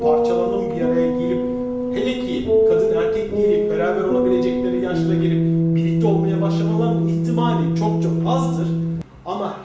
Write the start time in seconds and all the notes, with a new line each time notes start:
0.00 A#3
0.80 B3
2.46 A3
3.31 G#3
4.08 B3
4.89 E3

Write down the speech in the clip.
parçalanıp bir araya gelip Hele ki kadın erkek gelip beraber olabilecekleri yaşlara gelip birlikte olmaya başlamalarının ihtimali çok çok azdır. Ama